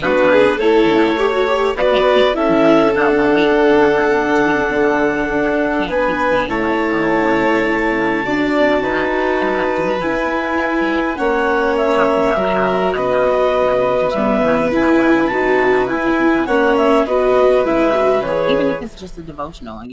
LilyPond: <<
  \new Staff \with { instrumentName = "clarinet" } { \time 4/4 \tempo 4 = 102 b'4 cis''2 d''4 | e''4 fis''2.~ | fis''2 gis''4 a''4~ | a''1~ |
a''4 gis''2 fis''4 | e''2 dis''2 | e''4 gis''4 a''4 gis''4 | fis''8 e''8 dis''4 e''4 cis''4 | }
  \new Staff \with { instrumentName = "violin" } { \time 4/4 fis'8 gis'8 a'4 cis''4 b'4 | a'1~ | a'2 b'4 cis''4~ | cis''2 d''4 b'4~ |
b'2. cis''4~ | cis''4 ais'4 b'2~ | b'1 | cis''4 b'2. | }
  \new Staff \with { instrumentName = "viola" } { \time 4/4 d'4 e'4 g'16 fis'16 g'8 fis'4 | e'4 d'2.~ | d'2. e'4~ | e'2 fis'2~ |
fis'4 e'2 cis'4~ | cis'4 fis'2. | b4 e'4 fis'4 e'4 | cis'4 fis'4 e'8 fis'8 gis'4 | }
  \new Staff \with { instrumentName = "bassoon" } { \time 4/4 b4 a2 b4 | cis'4 d'2. | d4 d'4 b4 a4~ | a2 d'4 dis'4~ |
dis'4 e'2 ais4~ | ais4 fis4 b2 | g8 e8 e'4 dis'4 e'4 | ais4 b4 gis4 e4 | }
>>